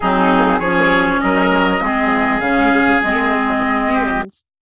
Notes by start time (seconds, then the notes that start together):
0.00 F#3 C4 D#4 G#4
0.59 F3 C#4 G#4 C#5
1.21 F#3 A#4 D#5
1.81 G#3 C4 G#4
2.39 C#3 C#4 F5
3.03 G#3 C4 D#5
3.93 G4